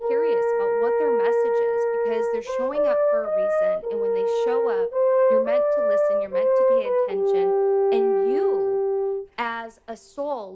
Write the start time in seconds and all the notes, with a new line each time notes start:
0.00 A#4
2.45 C5
2.74 D5
3.24 D#5
3.82 A#4
4.92 C5
5.44 D5
6.30 C5
6.84 B4
7.09 G4